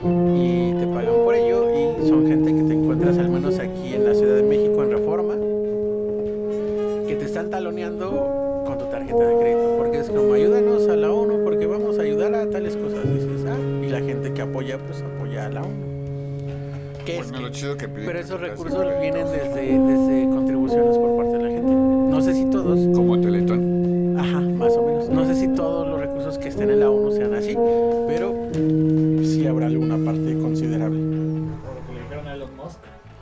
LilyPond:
\new Staff \with { instrumentName = "tuba" } { \time 4/4 \tempo 4 = 61 f4 ais4 dis4 f8 fis8 | gis1~ | gis16 cis'4 ais4 gis4.~ gis16~ | gis4~ gis16 cis2~ cis8.~ |
cis2. cis'4 | c'4 ais4 c'4 f4~ | f4 ais8 c'8 cis'4 gis4 | ais4 dis2. | }